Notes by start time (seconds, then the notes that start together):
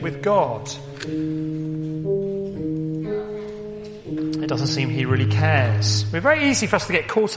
0.00 C#3
1.03 D#3
2.03 G3
2.55 D#3
3.03 G#3
4.07 D#3
5.07 G#2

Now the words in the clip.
with God. It doesn't seem he really cares. We're very easy for us to get caught